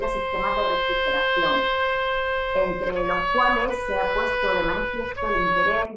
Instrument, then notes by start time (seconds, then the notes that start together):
oboe
0.00 C5
2.94 C#5
3.68 B4
5.16 C#5